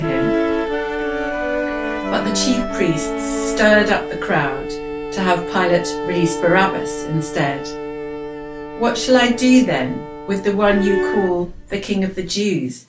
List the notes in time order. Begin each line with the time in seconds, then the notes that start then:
0.00 C#4 E4 A4 E5
0.67 D4 F#5
1.02 C#4
1.31 B3 B4
1.69 A3
2.01 G3 E5
2.67 A3 C#4 A4
3.98 D3 D4 F#5
10.65 D4 F#4 A5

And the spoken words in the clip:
him. But the chief priests stirred up the crowd to have Pilate release Barabbas instead. What shall I do then with the one you call the king of the Jews?